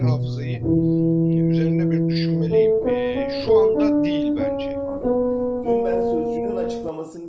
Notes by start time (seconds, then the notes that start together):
0.00 B2
0.64 E3
2.50 A3
2.84 B3
3.14 C#4
3.46 A3
3.74 D4
4.38 C#4
5.03 B3
5.65 A#3